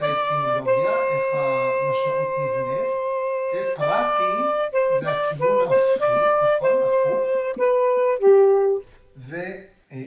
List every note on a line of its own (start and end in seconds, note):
0.00 0.63 D5
0.65 3.78 C5
3.78 4.72 D5
4.72 5.03 C5
5.04 5.35 D5
5.39 5.68 B4
5.68 5.99 C5
5.99 6.61 D5
6.61 7.55 C5
7.57 8.18 B4
8.18 8.82 G4